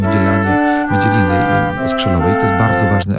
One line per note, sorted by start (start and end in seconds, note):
0.00 0.44 C#4
0.00 0.46 E4
0.00 0.86 A4
0.00 0.43 E5
0.43 0.87 D4
0.43 1.76 D4
0.43 0.87 F#5
0.86 1.75 B3
0.86 2.16 G4
0.86 1.28 G5
1.28 1.72 F5
1.75 2.17 C4
1.75 3.03 C4
1.75 2.19 E5
2.17 2.60 A3
2.17 3.03 A4
2.17 3.03 F5
2.64 3.03 F3